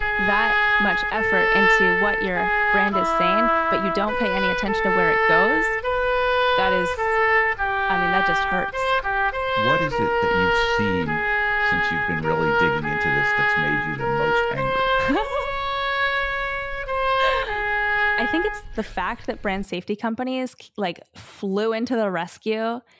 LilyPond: \new Staff \with { instrumentName = "oboe" } { \time 4/4 \tempo 4 = 103 gis'2 a'2 | gis'4 e'2 b'4 | a'2 b'2 | a'4 g'2 c''8 g'8 |
c''4 ais'2 gis'4~ | gis'4 ais'4 gis'2 | ais'4 c''4 cis''2~ | cis''4 c''4 gis'2 | }